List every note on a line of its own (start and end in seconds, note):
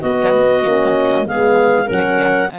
0.00 0.64 B3
0.00 1.25 F#4
0.00 1.26 D#5
0.64 1.27 A#3
0.64 1.26 C#4
1.27 1.90 G#3
1.27 1.85 B3
1.27 1.85 G#4
1.27 1.89 F5
1.85 2.50 F#3
1.85 2.48 C#4
1.85 2.48 A#4
1.92 2.50 F#5